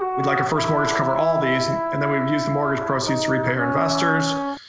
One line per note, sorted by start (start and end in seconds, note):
0.00 0.51 F#4
0.54 3.05 E4
3.05 3.55 D#4
3.55 4.57 C#4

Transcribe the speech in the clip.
We'd like a first mortgage to cover all these. And then we would use the mortgage proceeds to repay our investors